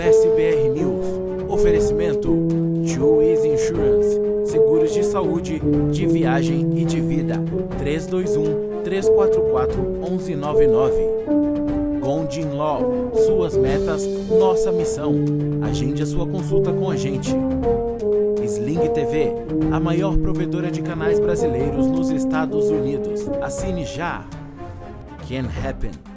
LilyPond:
\new Staff \with { instrumentName = "tuba" } { \time 4/4 \tempo 4 = 80 a4 fis4 gis4 e4 | a4 gis4 a8 gis8 fis8 d8 | e2 fis4 gis4 | a4 fis4 a4 d'4 |
cis'4 b8 a8 g4 a4 | d2 g4 c'8 ais8 | gis4 ais4 dis2 | gis8 ais8 c'4 gis4 cis'4 | }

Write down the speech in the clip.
USBR News. Oferecimento: Two Easy Insurance. Seguros de saúde, de viagem e de vida. 321 344 1199. Gondin Law. Suas metas, nossa missão. Agende a sua consulta com a gente. Sling TV, a maior provedora de canais brasileiros nos Estados Unidos. Assine já. Can Happen.